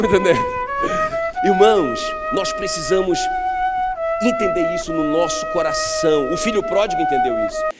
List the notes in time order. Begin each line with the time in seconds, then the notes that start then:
0.01 B4
0.66 C#5
0.87 D#5
1.10 E5
1.34 F#5
1.74 D#5
3.08 F#5
3.95 E5
4.85 D#5
6.60 E5
6.85 F#5
7.28 E5
7.51 D#5